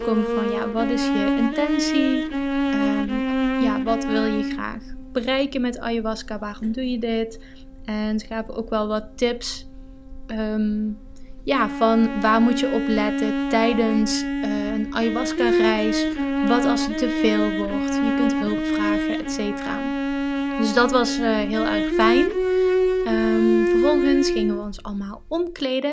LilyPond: \new Staff \with { instrumentName = "viola" } { \time 4/4 \tempo 4 = 78 ais4 cis'4 dis'4 cis'4 | c'4 cis'4 c'2~ | c'1~ | c'2. cis'4~ |
cis'2.~ cis'8 dis'8 | f'8 dis'8 cis'4 dis'4 cis'4 | dis'4 cis'2. | dis'8 f'8 fis'4 f'2 | }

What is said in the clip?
komen van ja, wat is je intentie? Um, ja, wat wil je graag bereiken met ayahuasca? Waarom doe je dit? En ze gaven ook wel wat tips. Um, ja, van waar moet je op letten tijdens uh, een ayahuasca-reis? Wat als het te veel wordt? Je kunt hulp vragen, et cetera. Dus dat was uh, heel erg fijn. Um, vervolgens gingen we ons allemaal omkleden.